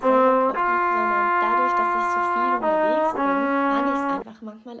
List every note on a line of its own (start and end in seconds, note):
0.01 0.54 C4
0.55 2.61 F4
2.61 3.14 D#4
3.16 4.21 C#4